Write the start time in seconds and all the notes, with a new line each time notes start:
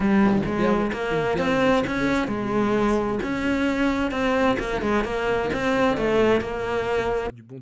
0.00 G3
0.45 G#3
0.92 A#3
1.38 C4
1.87 C#4
2.27 G#3
3.22 C#4
4.11 C4
4.59 A#3
4.81 G#3
5.04 A#3
5.53 C4
5.97 A3
6.40 A#3